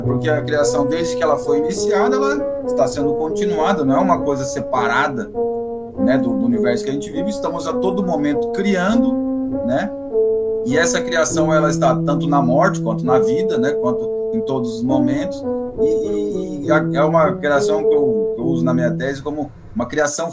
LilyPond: \new Staff \with { instrumentName = "tuba" } { \time 4/4 \tempo 4 = 101 b,4 b4. ais8 gis4 | cis'8 b8 ais8 gis8 ais8 c'8 cis'4 | gis4 ais4 c'4 gis4 | cis'4 b4 ais4 c'4 |
cis'4 a4 b4 e4~ | e2 a2~ | a4 d'8 cis'8 b8 a8 gis8 fis8 | e4 fis8 gis8 a4 e4 | }